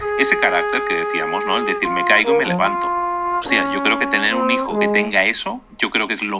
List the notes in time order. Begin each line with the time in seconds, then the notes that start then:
0.00 G#4
1.82 F4
2.23 A#3
2.45 F3
2.63 F4
3.47 C#4
4.29 C4
4.70 G#3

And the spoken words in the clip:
ese carácter que decíamos, ¿no? El decir, me caigo y me levanto. Hostia, yo creo que tener un hijo que tenga eso, yo creo que es lo